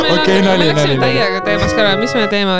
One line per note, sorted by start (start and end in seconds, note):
0.00 0.23 B3
0.00 0.68 D#4
0.00 0.44 F#4
0.00 0.94 B4
0.24 0.47 A#3
0.47 0.93 G#3
0.47 0.95 G#4
0.68 0.92 E4
0.94 1.42 F#3
0.94 1.85 F#4
0.94 1.40 A#4
0.94 1.40 C#5
1.40 1.63 E3
1.40 1.87 C5
1.40 1.89 D#5
1.63 1.86 D#3
1.85 2.31 C#3
1.85 2.31 G#4
1.85 2.31 C#5
1.85 2.31 E5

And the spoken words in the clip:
meil Okei, on, me läksime täiega teemast kõrvale, mis meie teema